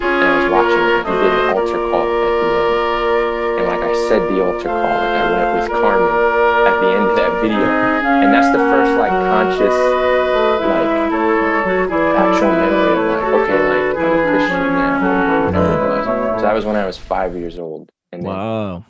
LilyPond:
<<
  \new Staff \with { instrumentName = "flute" } { \time 4/4 \tempo 4 = 116 cis''2 dis''4 d''4~ | d''1~ | d''4 f''2 d''4~ | d''2~ d''8 dis''4 f''8~ |
f''8 fis''2 dis''4.~ | dis''8 e''4 cis''4. d''4 | e''8 d''8 cis''4 b'2 | cis''4 a'4 b'4 cis''4 | }
  \new Staff \with { instrumentName = "oboe" } { \time 4/4 gis'4 ais'4 c''4 ais'4~ | ais'1~ | ais'4 c''2 ais'4~ | ais'2~ ais'8 gis'4.~ |
gis'8 fis'4 ais'4 b'4.~ | b'4. a'4. gis'8 a'8 | b'4. a'4. gis'4~ | gis'4 fis'4 e'2 | }
  \new Staff \with { instrumentName = "clarinet" } { \time 4/4 f'2 fis'4 f'4~ | f'1~ | f'1~ | f'2~ f'8 dis'4 cis'8~ |
cis'4. fis'2~ fis'8~ | fis'8 e'2 fis'8 e'4~ | e'4. fis'16 g'16 fis'4 e'8 d'8 | cis'2 gis4 a4 | }
  \new Staff \with { instrumentName = "bassoon" } { \time 4/4 cis'4 ais4 a4 ais4~ | ais1~ | ais4 a2 ais4~ | ais2~ ais8 c'4 cis'8~ |
cis'8 ais4 fis4 b4. | a8 gis4 a8 gis8 fis8 e8 fis8 | gis4 a4 d4 e4 | f4 fis8 e8 d8 cis8 b,8 a,8 | }
>>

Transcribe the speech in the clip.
and I was watching it, and he did an altar call at the end, and like I said the altar call, like I went with Carmen at the end of that video, and that's the first like conscious like actual memory of like okay like i'm a christian now or whatever Right. it was so that was when i was five years old and then Wow.